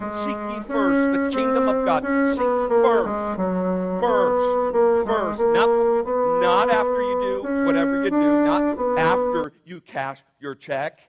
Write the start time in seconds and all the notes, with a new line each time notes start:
0.00 G#3
0.68 C#4
1.32 C4
2.02 C#4
2.36 B3
2.68 A#3
3.04 G#3
3.36 F#3
4.04 B3
4.72 A#3
5.04 G#3
5.37 A#3
6.04 B3
7.42 C#4
8.09 D4
8.76 B3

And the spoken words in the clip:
Seek ye first the kingdom of God. Seek first. First. First. Not, not after you do whatever you do, not after you cash your check,